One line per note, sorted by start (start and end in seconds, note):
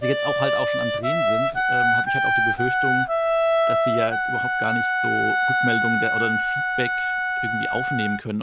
0.01 1.02 D5
1.02 1.53 E5
1.54 2.05 F#5
2.05 2.56 G5
2.56 3.07 F#5
3.07 4.09 E5
4.09 8.19 F#5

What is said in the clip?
sie jetzt auch halt auch schon am Drehen sind, ähm, habe ich halt auch die Befürchtung, dass sie ja jetzt überhaupt gar nicht so Rückmeldungen der, oder ein Feedback irgendwie aufnehmen können.